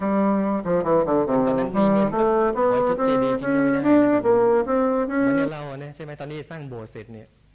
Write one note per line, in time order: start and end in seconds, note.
0.00 0.63 G3
0.64 0.83 F3
0.83 1.04 E3
1.05 1.26 D3
1.26 1.68 C3
1.73 2.10 G3
2.10 2.53 A3
2.54 2.96 B3
2.97 3.39 C4
3.41 3.82 C#4
3.82 4.22 D4
4.22 4.65 A#3
4.65 5.07 C4
5.07 5.48 C#4